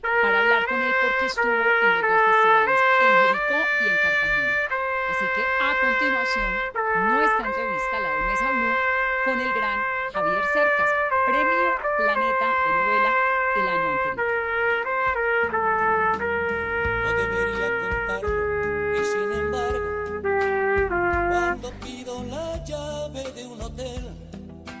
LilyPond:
\new Staff \with { instrumentName = "trumpet" } { \time 4/4 \tempo 4 = 89 ais'4 c''4 ais'4 a'4 | c''4 d''2 c''4~ | c''2 a'4 c''4~ | c''2. d''4~ |
d''8 c''4 d''8 c''2~ | c''4 ais'4 c''8 ais'8 a'4 | ais'2. gis'4~ | gis'2 g'4 f'4 | }